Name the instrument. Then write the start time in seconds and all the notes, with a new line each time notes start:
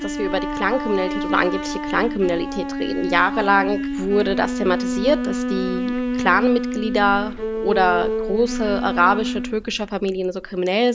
viola
0.00 D4
2.20 C#4
4.09 B3
7.38 A3
8.46 B3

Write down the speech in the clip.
dass wir über die Klangkriminalität oder angebliche Klangkriminalität reden. Jahrelang wurde das thematisiert, dass die Clanmitglieder oder große arabische, türkische Familien so kriminell